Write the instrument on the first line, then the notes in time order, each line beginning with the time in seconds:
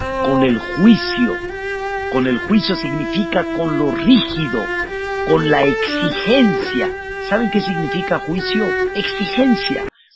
cello
0.00 C4
0.50 F4
1.49 G4
2.25 F4
2.50 E4
4.36 F4
4.86 G4
5.37 A4
5.87 D4
6.11 G4
6.64 F#4
6.89 G4
8.38 F#4
8.86 G4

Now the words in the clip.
con el juicio. Con el juicio significa con lo rígido, con la exigencia. ¿Saben qué significa juicio? Exigencia.